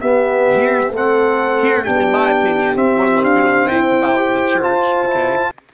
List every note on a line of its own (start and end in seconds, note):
0.00 0.92 B3
0.00 0.90 B3
0.00 0.93 G4
0.00 0.92 E5
0.90 1.82 A3
0.90 1.84 C4
0.90 1.83 A4
0.90 1.83 F#5
1.83 2.76 B3
1.83 2.75 D4
1.83 3.68 G4
1.83 2.76 G5
2.75 4.13 C4
2.75 3.22 C4
2.75 3.23 E5
3.22 3.68 D4
3.22 3.67 F5
3.67 4.61 E4
3.67 5.51 C5
3.67 4.60 G5
4.15 4.61 G4
4.61 5.51 F4
4.61 5.06 F4
4.61 5.51 A5
5.06 5.51 E4